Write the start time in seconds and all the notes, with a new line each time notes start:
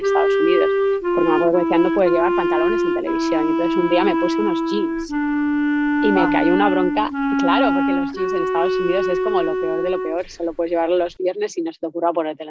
0.00 G4
1.01 F4
1.50 E4
2.02 F4
3.03 E4
5.08 D4
7.10 C#4
8.14 F#4